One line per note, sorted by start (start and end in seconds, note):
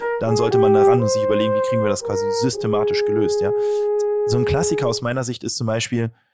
0.00 0.25 A#4
0.26 0.50 G#4
0.50 0.98 G4
0.98 1.99 C5
2.01 2.51 A#4
2.53 5.05 G#4